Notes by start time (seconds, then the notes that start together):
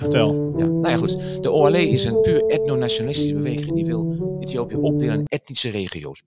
0.00 D3
0.54 E3
1.05 F#3
1.57 G3
2.10 A3
3.14 D3
3.67 E3
4.18 F#3
4.74 D3